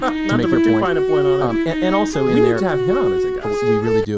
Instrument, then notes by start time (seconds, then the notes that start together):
viola
0.00 D#4
0.44 E4
0.83 F#4
1.49 E4
1.68 D#4
2.13 G#4
2.54 F#4
3.42 G#4
3.85 A4